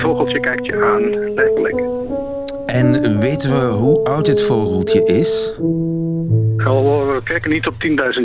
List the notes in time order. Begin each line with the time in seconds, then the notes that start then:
0.00 B3
0.70 G#3
1.36 A3
1.72 B3
2.08 C#4
2.79 D4
3.15 C#4
3.49 B3
3.82 A3
4.18 G#3
4.86 A3
5.59 E3
6.28 A2